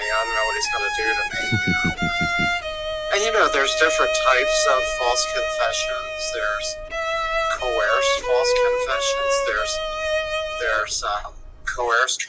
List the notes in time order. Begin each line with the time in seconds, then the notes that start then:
0.00 A#5
0.64 G#5
1.30 F#5
1.96 F5
2.61 D#5
6.91 E5
7.59 D#5
7.86 C#5
8.22 B4
8.89 C#5
9.56 D#5